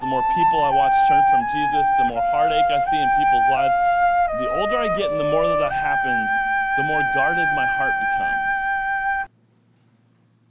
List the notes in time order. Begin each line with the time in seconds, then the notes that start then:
0.00 A5
0.71 G5
1.40 G#5
1.74 G5
2.14 F5
2.85 G5
3.56 F5
4.27 D#5
4.99 D5
5.69 G5